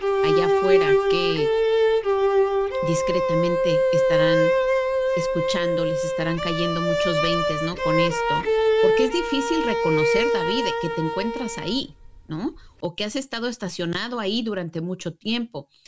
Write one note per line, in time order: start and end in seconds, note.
0.00 1.35 G4
1.36 2.03 A4
2.03 2.70 G4
2.70 6.37 C5
6.37 7.72 D5
7.77 8.09 C5
8.09 8.43 A#4
8.45 9.09 A4
9.09 11.79 A#4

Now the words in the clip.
allá afuera que discretamente estarán escuchando, les estarán cayendo muchos veintes, ¿no? Con esto, porque es difícil reconocer, David, que te encuentras ahí, ¿no? O que has estado estacionado ahí durante mucho tiempo.